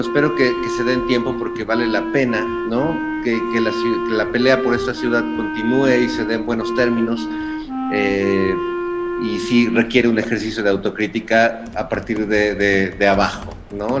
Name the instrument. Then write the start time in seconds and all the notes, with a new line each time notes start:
clarinet
0.00 F4
1.67 E4
2.24 F4
2.72 D#4
3.29 F4
4.36 G4
4.92 D#4
6.56 F4
7.11 D#4
7.64 C4
8.18 F4